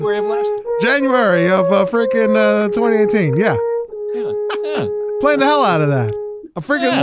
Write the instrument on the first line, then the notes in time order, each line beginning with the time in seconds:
horn
0.00 G#4
0.65 A#4
0.98 C5
1.26 C#5
1.95 C5
2.59 G#4
3.22 A#4
3.89 G#4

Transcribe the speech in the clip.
in January of last January of uh, freaking uh, 2018. Yeah. Yeah. Yeah. playing the hell out of that. I'm freaking Yeah.